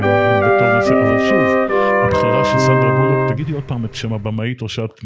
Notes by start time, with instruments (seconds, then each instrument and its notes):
0.00 tuba B3, trombone G4, horn D5, trumpet G5
0.41 tuba G3, trumpet F5
0.85 tuba C4, trumpet D#5
1.26 horn C5
1.67 tuba G3, trombone F4, horn B4, trumpet D5
2.11 trombone D#4, trumpet C5
2.51 tuba C3, horn G4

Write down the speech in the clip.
בתור נושא, אבל שוב, הבחירה של סנדרה בולוק, תגידי עוד פעם את שם הבמאית או שאת